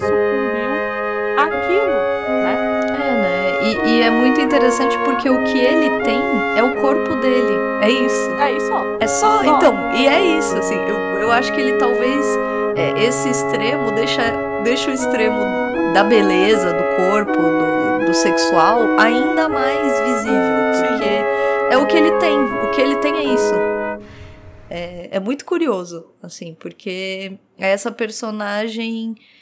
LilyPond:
<<
  \new Staff \with { instrumentName = "trumpet" } { \time 4/4 \tempo 4 = 80 dis''2 f''8 fis''4. | f''4 dis''4 cis''4 dis''4 | f''4 dis''2. | f''2 dis''2~ |
dis''4 e''2. | fis''4 gis''4 e''4 fis''4 | gis''4 fis''4 e''4 fis''4 | e''4 dis''8 cis''4. b'4 | }
  \new Staff \with { instrumentName = "horn" } { \time 4/4 c''2 cis''4 dis''4 | cis''4 ais'2 gis'4~ | gis'1~ | gis'4 ais'2 gis'4~ |
gis'1 | b'2 cis''4 b'4~ | b'2 cis''4 dis''4 | cis''4 c''4 gis'2 | }
  \new Staff \with { instrumentName = "trombone" } { \time 4/4 gis'1~ | gis'4 fis'4 f'4 dis'4 | cis'4 c'2. | cis'1 |
c'4 cis'2. | dis'4 e'8 fis'8 gis'4 fis'4 | e'4 fis'4 gis'4 a'4 | gis'2 e'4 dis'4 | }
  \new Staff \with { instrumentName = "tuba" } { \time 4/4 gis2 cis'4 c'4 | cis'4 dis'4 ais4 c'4 | cis'4 gis2. | cis'8 c'8 ais8 gis8 fis4 gis4~ |
gis4 cis2 cis'4 | b4 e'8 dis'8 cis'4 dis'4 | e'4 dis'4 cis'4 c'4 | cis'4 gis4 cis'4 gis4 | }
>>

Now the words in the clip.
sucumbiu àquilo, né? É, né? E, e, é muito interessante porque o que ele tem é o corpo dele. É isso. É isso. É só, é só. então, e é isso, assim. Eu, eu acho que ele talvez. É, esse extremo deixa, deixa o extremo da beleza, do corpo, do, do sexual ainda mais visível. Porque Sim. é o que ele tem. O que ele tem é isso. É, é muito curioso, assim, porque é essa personagem